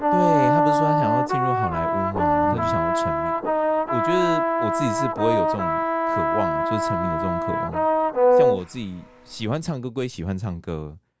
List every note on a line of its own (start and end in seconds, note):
0.00 1.29 D4
1.29 1.71 F#4
1.71 2.14 E4
2.18 2.57 D4
2.57 3.42 E4
3.45 3.87 D#4
3.87 5.16 E4
5.17 5.58 D#4
5.58 7.72 E4
7.73 8.14 D#4
8.14 8.57 B3